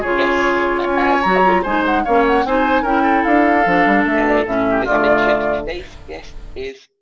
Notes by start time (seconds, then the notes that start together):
0.00 C#3 F4 G#4 C#5
0.82 C#4 C#5 G#5
1.22 F#3 F#4 A#5
1.44 F4
1.62 G#3 D#4 C5 G#5
1.85 F#5
2.04 A#3 C#4 C#5 F5
2.26 F#5
2.44 C4 D#4 C5 G#5
2.82 C#4 E4 A#4 G5
3.02 A4
3.24 D4 F5
3.65 F3 D4
3.86 G3
4.05 A3 E5
4.26 D5
4.45 A2 C#4 E5
4.70 G4
4.84 D3 A3 F4 D5